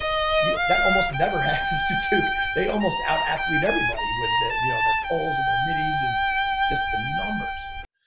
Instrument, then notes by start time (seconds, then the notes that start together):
violin
0.00 D#5
0.56 F5
1.13 G5
2.80 A#5
3.37 G5
3.66 G#5
3.96 A#5
4.50 A5
5.03 G5